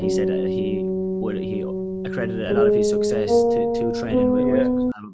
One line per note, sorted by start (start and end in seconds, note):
0.00 2.47 F#3
2.48 3.27 G#3
3.27 4.09 A#3
4.11 4.92 B3